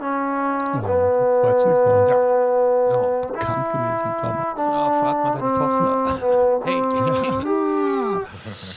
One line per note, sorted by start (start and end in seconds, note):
0.00 0.82 C#4
0.87 3.33 B3
3.34 4.55 E4
4.55 5.38 D4
5.39 6.19 C4
6.19 6.60 B3
6.65 7.44 C4
7.44 8.26 G4